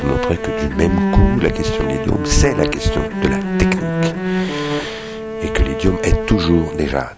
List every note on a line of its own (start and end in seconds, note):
0.00 0.34 B3
0.36 0.70 A3
0.72 1.38 G3
1.38 2.07 A3
2.07 2.76 D3
2.76 3.11 A3
3.12 3.43 G3
3.43 3.78 F#3
3.79 4.14 E3
4.14 4.48 F#3
4.48 4.82 D3
4.83 6.90 A3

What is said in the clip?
de montrer que du même coup, la question de l'idiome, c'est la question de la technique. Et que l'idiome est toujours déjà